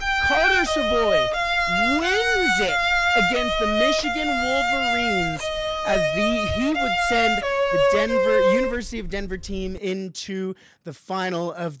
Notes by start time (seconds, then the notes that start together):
0.00 G5
0.66 D#5
1.33 F5
2.01 F#5
2.68 F5
3.33 D#5
4.03 F5
5.39 D#5
6.74 F5
7.42 C#5
8.07 C5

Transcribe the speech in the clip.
Carter Savoie wins it against the Michigan Wolverines as the he would send the Denver University of Denver team into the final of